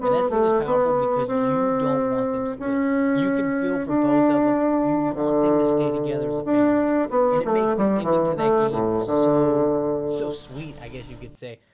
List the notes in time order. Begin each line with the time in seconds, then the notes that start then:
0.00 B3
0.29 A3
0.65 B3
1.27 C4
2.59 C#4
3.87 D4
5.14 D3
6.45 D4
7.10 B3
7.44 A3
7.77 G3
8.02 E3
8.37 A3
8.72 A2
9.06 D3